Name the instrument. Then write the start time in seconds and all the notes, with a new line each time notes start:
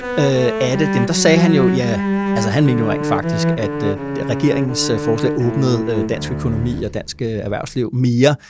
cello
0.00 B3
0.33 A3
0.74 G3
1.07 F#3
1.80 G3
2.53 D3
3.22 E3
3.60 D3
3.96 C#3
4.68 D3
5.42 A2
6.12 D2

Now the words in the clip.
øh, af det. Jamen, der sagde han jo, ja, Altså han mener jo rent faktisk, at øh, regeringens øh, forslag åbnede øh, dansk økonomi og dansk øh, erhvervsliv mere,